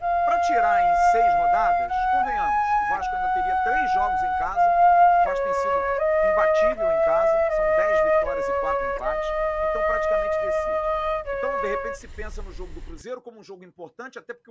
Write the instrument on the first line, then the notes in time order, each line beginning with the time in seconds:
flute
0.00 F5
1.88 F#5
2.22 G#5
2.98 F#5
4.54 F5
5.25 C#5
5.98 D#5
6.76 E5
7.49 D#5
8.25 C#5
9.01 D#5
11.24 C#5